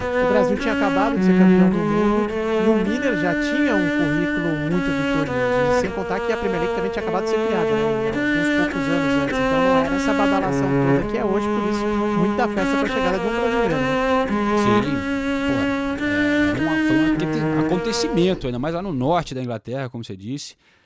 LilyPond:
\new Staff \with { instrumentName = "cello" } { \time 4/4 \tempo 4 = 105 b4 cis'4 fis4 gis4 | a4 d'2.~ | d'16 cis'4 b4 ais4.~ ais16~ | ais16 a2 d'4 cis'8.~ |
cis'16 c'4 cis'4 cis4 gis8.~ | gis2 cis'8 c'8 ais4 | c'4 gis4 cis'2 | d'4 dis'4 dis4 ais4 | }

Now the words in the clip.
O Brasil tinha acabado de ser campeão do mundo e o Miller já tinha um currículo muito vitorioso. E sem contar que a Premier League também tinha acabado de ser criada, né? Em alguns poucos anos antes. Então não era essa badalação toda que é hoje, por isso, muita festa para a chegada de um brasileiro, né? Sim, pô, é, era uma, foi um acontecimento, ainda mais lá no norte da Inglaterra, como você disse.